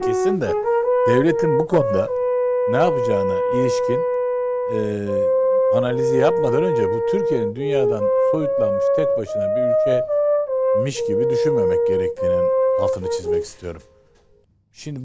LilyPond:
\new Staff \with { instrumentName = "horn" } { \time 4/4 \tempo 4 = 143 fis'4 gis'8 ais'8 b'4 ais'4 | cis''4 b'2.~ | b'1 | c''2 ais'2~ |
ais'2 gis'4 c''4 | cis''2 dis''2 | d''4 c''4 ais'2~ | ais'4 c''2 ais'8 gis'8 | }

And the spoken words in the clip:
kesin de devletin bu konuda ne yapacağına ilişkin e, analizi yapmadan önce bu Türkiye'nin dünyadan soyutlanmış tek başına bir ülkemiş gibi düşünmemek gerektiğinin altını çizmek istiyorum. Şimdi